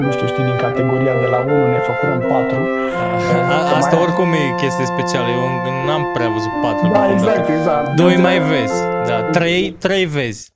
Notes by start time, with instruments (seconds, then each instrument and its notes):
0.00 tuba B3, trombone G4, horn D5, trumpet G5
0.74 tuba C4, horn C5, trumpet E5
1.10 tuba A#3
1.46 tuba A3, trombone A4, trumpet F5
2.03 tuba F3
2.20 tuba C4, trombone A#4, trumpet E5
2.55 trombone G4
2.91 tuba F3, trombone F4, trumpet F5
3.65 trumpet A5
5.82 tuba F4
6.15 tuba E4
6.52 tuba D4, horn D5
6.92 tuba C4
7.25 tuba A#3, trumpet G5
7.97 tuba C4, trombone E4, horn C5
8.34 trumpet F5
8.68 tuba F3, trombone A4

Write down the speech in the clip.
nu știu, știi, din categoria de la 1 ne făcurăm patru. A, a, asta mai... oricum e chestie specială, eu n-am prea văzut patru Da, exact, exact. Doi mai vezi, da, trei, trei vezi,